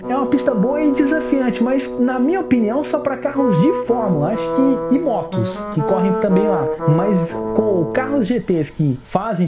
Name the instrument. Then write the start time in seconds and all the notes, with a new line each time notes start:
bassoon
0.00 B2
3.34 B3
3.85 B2
4.31 E3
5.30 F#3
5.53 G#3
5.76 A3
6.27 D#3
6.77 E3
7.28 A2